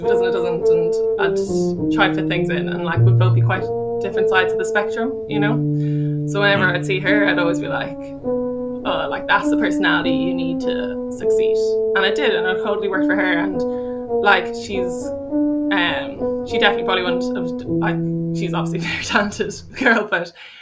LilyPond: \new Staff \with { instrumentName = "tuba" } { \time 4/4 \tempo 4 = 102 ais4 a4 g8 f8 dis4 | f4 ais,4 ais4 a4~ | a4 d2. | d'4 cis'4 b4 cis'4 |
d'4 c'4 b4 a4~ | a2 d'4 b4 | ais4 b8 cis'8 d'4 cis'8 b8 | ais4 b4 e2 | }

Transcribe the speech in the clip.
If it doesn't, it doesn't. And I'd try to fit things in. And like, we'd both be quite different sides of the spectrum, you know? So whenever Mm. I'd see her, I'd always be like, oh, like that's the personality you need to succeed. And I did. And it totally worked for her. And like, she's, um, she definitely probably wouldn't have, like, she's obviously a very talented girl, but